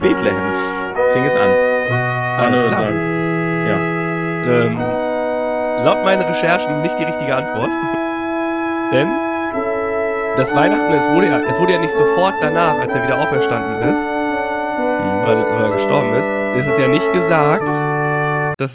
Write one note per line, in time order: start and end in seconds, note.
0.00 0.94 F#3
0.00 0.93 C#4
0.00 1.88 F#4
0.00 0.95 A#4
0.94 1.88 B3
0.94 1.90 B3
0.94 2.85 D#5
1.88 2.83 B2
1.88 2.85 F#4
1.88 9.50 B4
2.85 4.76 E3
2.85 4.75 G#4
2.85 4.75 E5
4.75 7.61 B3
4.75 7.61 D#4
4.75 7.62 F#5
7.61 9.51 E4
7.61 10.47 E4
7.61 9.52 G#5
9.53 10.47 C#4
9.53 14.76 A4
9.53 10.47 E5
10.47 11.43 D4
10.47 11.42 D4
10.47 11.42 F#5
11.42 11.92 C#4
11.42 11.90 E4
11.42 12.85 A5
11.90 12.40 A3
11.90 12.37 C#4
12.37 12.87 B3
12.37 12.85 D4
12.87 13.32 C#4
12.87 13.34 E4
12.87 13.34 G5
13.32 13.79 A3
13.32 13.82 C#4
13.32 15.70 F#5
13.81 14.28 D4
13.81 16.64 D4
14.28 14.76 C#4
14.76 15.22 B3
14.76 16.66 B4
15.22 15.70 A3
15.70 16.65 G3
15.70 17.60 E5
16.64 17.59 A3
16.64 17.59 C#4
16.64 18.54 A4
17.59 18.54 D3
17.59 18.54 D5
17.66 18.54 F#4